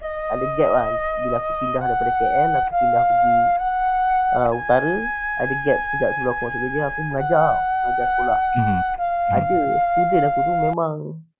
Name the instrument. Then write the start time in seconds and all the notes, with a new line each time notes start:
flute
0.00 D#5
1.80 F#5
2.70 F5
3.57 F#5
4.50 G#5
7.17 F#5
8.97 F5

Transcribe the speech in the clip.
ada gap lah bila aku pindah daripada KL aku pindah pergi uh, utara ada gap sekejap sebelum aku masuk kerja aku mengajar tau, mengajar sekolah. Mhm. Hmm. Ada student aku tu memang